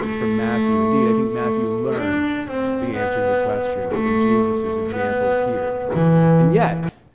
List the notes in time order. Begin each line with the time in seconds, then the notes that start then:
0.00 A3
1.98 D4
2.47 C4
2.93 B3
3.94 A3
4.91 B3
5.94 E3